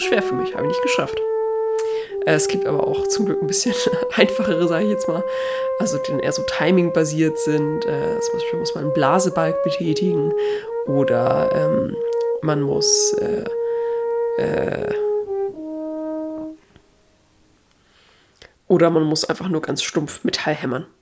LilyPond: \new Staff \with { instrumentName = "horn" } { \time 4/4 \tempo 4 = 116 fis'4 b'4 a'2 | g'2. b'4 | c''1~ | c''2 ais'2~ |
ais'4 c''4 cis''4 gis'4~ | gis'8 ais'8 c''2 ais'4 | gis'2 ais'2~ | ais'8 gis'4 g'8 dis'2 | }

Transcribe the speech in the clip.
schwer für mich, habe ich nicht geschafft. Äh, es gibt aber auch zum Glück ein bisschen einfachere, sage ich jetzt mal, also die eher so Timing-basiert sind. Äh, zum Beispiel muss man einen Blasebalg betätigen oder ähm, man muss äh, äh, oder man muss einfach nur ganz stumpf Metall hämmern.